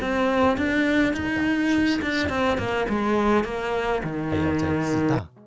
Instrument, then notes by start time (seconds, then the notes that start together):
cello
0.00 C4
0.57 D4
1.13 D#4
2.01 D4
2.29 C4
2.57 A#3
2.88 G#3
3.44 A#3
4.03 D#3